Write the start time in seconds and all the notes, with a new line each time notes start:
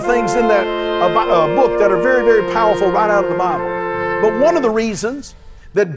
0.00 A3 F4 C5 F5
0.62 D#5
1.23 A#3 D5
1.80 A#4
2.36 F3 C5
3.57 A4